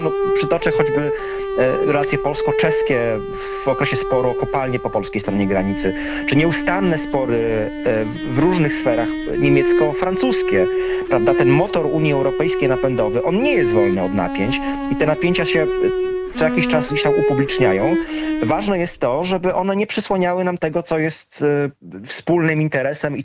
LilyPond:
\new Staff \with { instrumentName = "viola" } { \time 4/4 \tempo 4 = 103 g'4 a'4 g'2 | a'4 g'2.~ | g'4 d'2.~ | d'2 dis'2 |
f'4 fis'2 f'4 | fis'2. f'4 | cis'2 fis'2 | b4 gis'4 fis'8 e'8 dis'4 | }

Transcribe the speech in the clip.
No, przytoczę choćby e, relacje polsko-czeskie w okresie sporu o kopalnie po polskiej stronie granicy, czy nieustanne spory e, w różnych sferach niemiecko-francuskie. Prawda? Ten motor Unii Europejskiej napędowy, on nie jest wolny od napięć i te napięcia się e, co jakiś czas tam upubliczniają. Ważne jest to, żeby one nie przysłaniały nam tego, co jest e, wspólnym interesem i